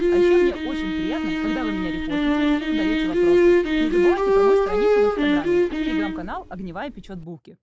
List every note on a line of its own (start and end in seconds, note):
0.00 0.52 F4
0.54 2.09 D#4
2.09 2.60 D4
2.60 3.12 D#4
3.13 3.64 F4
3.64 3.90 D#4
3.91 4.16 F4
4.16 4.67 G4
4.67 5.17 G#4
5.17 5.43 D4
5.44 5.70 F4
5.71 6.23 D#4